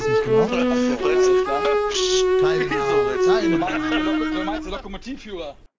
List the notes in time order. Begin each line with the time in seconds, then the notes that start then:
0.00 A4
0.26 A3
0.47 B3
1.00 F#4
1.45 G#4
1.95 F#4
2.69 G#4
3.15 F#4
3.40 E4
3.69 D#4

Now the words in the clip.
es nicht genau. Ach so, ja, alles klar. Psst, keine Wieso Namen, keine du? Du meinst, Namen. du meinst der Lokomotivführer.